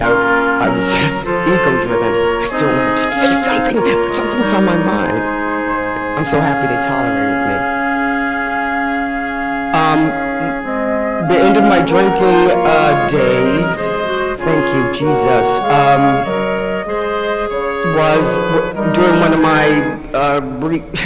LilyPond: <<
  \new Staff \with { instrumentName = "flute" } { \time 4/4 \tempo 4 = 96 ais'2 c''4 cis''4 | dis''4 f''4 cis''2 | c''2 f''2~ | f''1~ |
f''4 dis''4 f''4 fis''4 | f''4 dis''2 cis''4 | fis''4 f''4 dis''2 | cis''2 dis''4 b'4 | }
  \new Staff \with { instrumentName = "oboe" } { \time 4/4 f'4 ais'4 a'4 ais'4 | gis'2 ais'2 | gis'1~ | gis'1~ |
gis'2. ais'8 c''8 | cis''4. c''16 ais'16 c''4 gis'4 | cis''2. c''4 | cis''4 b'4 ais'4 gis'4 | }
  \new Staff \with { instrumentName = "clarinet" } { \time 4/4 cis'2 f'2 | dis'4 cis'8 dis'8 f'4 dis'4~ | dis'2 cis'2~ | cis'1~ |
cis'4 gis4 cis'4. dis'8 | f'4 ais'4 gis'8 fis'8 f'4 | fis'4 gis'4 ais'4 gis'4~ | gis'2 dis'2 | }
  \new Staff \with { instrumentName = "bassoon" } { \time 4/4 ais4 fis4 f4 ais4 | c'4 cis'8 c'8 ais8 gis8 g4 | gis4 gis,4 cis2~ | cis1 |
cis'4 c'4 cis'4 ais4~ | ais8 gis8 fis4 gis4 cis4 | ais4 gis4 fis4 gis4 | cis4 f4 g4 gis4 | }
>>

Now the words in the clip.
I, I was ego-driven. I still wanted to say something, but something's on my mind. I'm so happy they tolerated me. Um, the end of my drinking uh, days, thank you, Jesus, um, was w- during one of my uh, re-